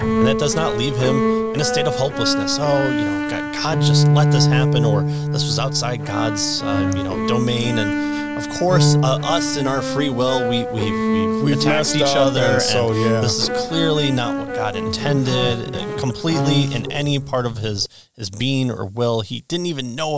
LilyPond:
\new Staff \with { instrumentName = "double bass" } { \time 4/4 \tempo 4 = 114 a4 gis4 a4 b4 | cis'4 d'2 d4~ | d2.~ d8 d'8~ | d'8 cis'4 a4 d'4.~ |
d'8 d4 d'4 c'4 b8~ | b8 a2 d'8 cis'8 b8~ | b8 a4 b8 cis'8 d'8 cis'8 b8 | a8 gis8 fis4 gis4 cis4 | }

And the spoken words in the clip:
and that does not leave him in a state of hopelessness. Oh, you know, God, God just let this happen, or this was outside God's, uh, yeah. you know, domain. And of course, uh, us in our free will, we, we've we've, we've attacked each other, and, and so yeah, this is clearly not what God intended. Uh, completely in any part of his his being or will, he didn't even know